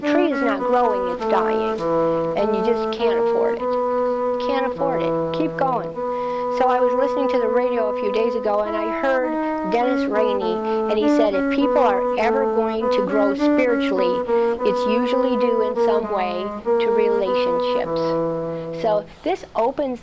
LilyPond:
\new Staff \with { instrumentName = "bassoon" } { \time 4/4 \tempo 4 = 101 d'8 cis'8 b4 a4 e4 | a4 ais4 b2 | e2 b2~ | b2~ b8 e'4 dis'8~ |
dis'8 cis'8 b8 a4 d'8 cis'8 b8~ | b8 a4 b8 cis'8 d'8 cis'8 b8 | ais8 b2 ais8 gis4 | ais4 b4 e2 | }